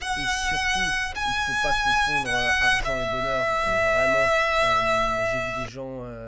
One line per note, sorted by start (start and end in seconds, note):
0.01 1.14 F#5
1.15 2.25 G#5
2.25 2.81 F#5
2.84 5.67 E5